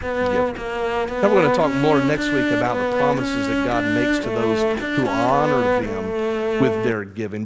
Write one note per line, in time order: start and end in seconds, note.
0.02 0.55 B3
0.56 1.08 A#3
1.08 1.61 B3
1.61 2.14 C#4
2.16 2.65 D4
2.65 3.17 B3
3.17 3.70 C#4
3.72 4.22 D4
4.22 4.75 A3
4.80 5.06 D4
5.06 5.29 C#4
5.29 5.82 B3
5.85 6.91 A3